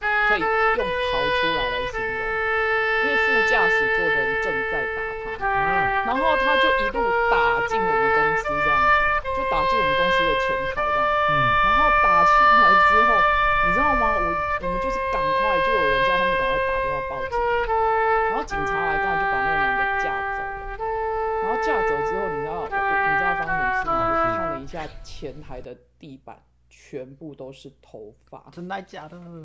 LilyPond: \new Staff \with { instrumentName = "oboe" } { \time 4/4 \tempo 4 = 78 gis'8 a'8 b'4. a'4.~ | a'2. g'4 | c''4 ais'4 a'4 d''4 | c''2 d''2~ |
d''2. c''4~ | c''2~ c''8 ais'8 a'4 | g'2. a'4~ | a'4. g'4 fis'8 e'4 | }